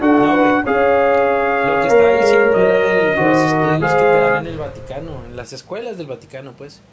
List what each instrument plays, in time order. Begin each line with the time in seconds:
0.00 tuba D4, trombone F#4, horn A4, trumpet F#5
0.30 horn B4
0.63 tuba C#4, trombone G#4, horn C#5, trumpet F5
1.88 tuba A#3, trombone A#4
2.20 tuba G#3
2.53 tuba F#3, trumpet D#5
3.16 tuba D#3, trombone F#4, horn C5
3.48 horn A#4
3.79 tuba G#3, trombone G#4, horn C5, trumpet F5